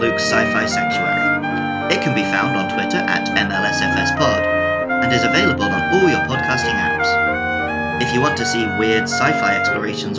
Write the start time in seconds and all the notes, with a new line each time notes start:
0.00 D#5
0.70 F5
1.41 G5
3.51 G#5
4.16 D#5
4.88 F5
5.59 G5
6.31 G#5
6.98 F5
7.33 F#5
7.68 G#5
8.38 F#5
9.10 F5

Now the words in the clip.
Luke's Sci-Fi Sanctuary. It can be found on Twitter at MLSFSPod and is available on all your podcasting apps. If you want to see weird sci-fi explorations